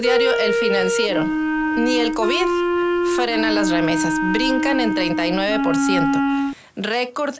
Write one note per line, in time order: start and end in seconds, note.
0.00 1.09 A#4
1.09 2.18 D#4
2.18 3.27 F4
3.27 5.45 D#4
5.46 6.53 C#4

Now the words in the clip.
diario El Financiero, ni el COVID frena las remesas, brincan en 39%. Récord